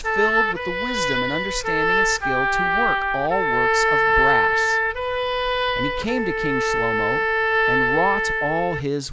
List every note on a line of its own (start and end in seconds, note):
0.04 0.55 A4
0.55 1.64 B4
1.64 2.19 A4
2.20 3.29 G4
3.29 4.94 A4
4.94 6.04 B4
6.07 8.82 A4